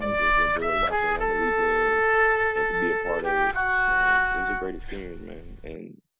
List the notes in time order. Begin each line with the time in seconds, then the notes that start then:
0.00 D5
0.60 E5
0.90 G#4
1.18 A4
3.23 G4
3.54 F#4